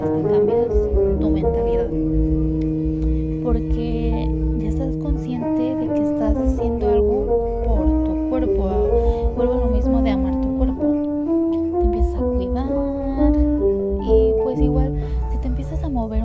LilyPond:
\new Staff \with { instrumentName = "tuba" } { \time 4/4 \tempo 4 = 128 dis8 gis8 ais8 gis8 g8 dis8 ais4 | dis1~ | dis2.~ dis8 dis'8~ | dis'8 d'4 c'8 ais8 gis4 ais8~ |
ais8 dis'4. g8 gis8 ais4 | b4 c'2 d'4 | e'4 f'4 b4 cis'4 | d'4 g4 a4 d4 | }